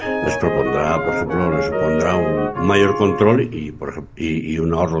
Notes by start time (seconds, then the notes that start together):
0.00 C4 D#4 G#4 G#5
0.22 A#3 C#5
0.40 G#3 G#4 C5 D#5
0.65 F#4 A#4
0.85 C#4 F4 G#4 F5
1.04 C4 D#4
1.27 A#3 C#4 C#5 F#5
1.50 G#3 F5
1.70 F#3 A#4 D#5
2.11 G#3 G#4 C5
2.36 F#4
2.53 C#3 F4 G#4 C#5